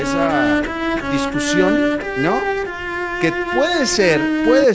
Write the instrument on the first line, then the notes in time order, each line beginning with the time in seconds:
cello
0.00 C#4
0.30 D4
0.66 E4
1.00 C#4
1.32 D4
2.01 G4
2.65 F4
3.98 D#4